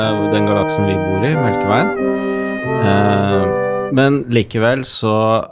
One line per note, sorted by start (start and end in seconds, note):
0.00 1.30 D#3
0.00 1.30 D#4
0.00 1.32 A#4
0.00 1.32 G5
1.30 1.95 B3
1.30 1.97 D4
1.30 2.61 G4
1.30 1.96 F5
1.96 2.62 G3
1.96 2.62 C4
1.96 3.26 D#5
2.61 3.27 C3
2.61 3.27 A3
2.61 3.26 F#4
3.27 3.92 G3
3.27 3.93 B3
3.27 3.95 G4
3.27 3.95 D5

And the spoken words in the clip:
den galaksen vi bor i, Melkeveien. men likevel så